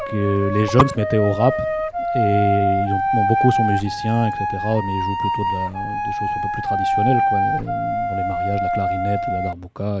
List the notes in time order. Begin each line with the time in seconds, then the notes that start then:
0.00 C#5
0.96 D#5
1.92 F5
2.86 G5
3.84 G#5
4.74 A#5
5.73 G#5
6.65 G5
7.65 F5